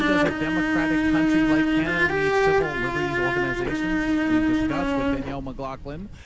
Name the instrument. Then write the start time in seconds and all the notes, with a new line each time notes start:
cello
0.00 D4
0.28 D#4
1.85 F4
2.09 G4
2.62 F4
3.68 D#4
4.69 C#4